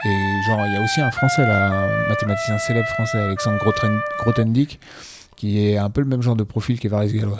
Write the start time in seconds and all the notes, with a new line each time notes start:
0.00 A5
0.57 G5
1.15 F5
1.71 D5
2.27 E5
3.36 D5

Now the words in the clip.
Et genre, il y a aussi un français, là, un mathématicien célèbre français, Alexandre Grothendieck, qui est un peu le même genre de profil qu'Évariste Galois.